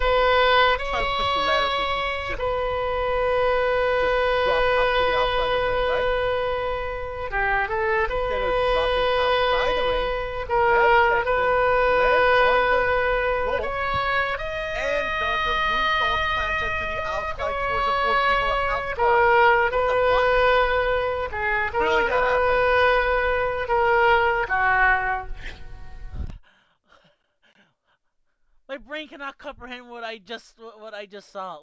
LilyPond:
\new Staff \with { instrumentName = "oboe" } { \time 4/4 \tempo 4 = 76 b'4 cis''2 b'4~ | b'1~ | b'4~ b'16 g'8 a'8 b'4.~ b'16~ | b'4~ b'16 ais'4 b'4.~ b'16~ |
b'4~ b'16 cis''4 dis''4.~ dis''16~ | dis''2 cis''2 | ais'4 b'2 gis'8 ais'8 | b'2 ais'4 fis'4 | }